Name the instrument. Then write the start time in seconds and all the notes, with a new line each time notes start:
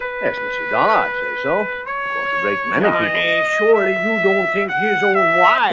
trumpet
0.00 B4
1.85 C#5
2.82 D#5
3.73 E5
4.68 F#5
5.14 E5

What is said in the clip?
Yes, Mr. Dollar, I'd say so. Of course, a great many people. Johnny, surely you don't think his own wife.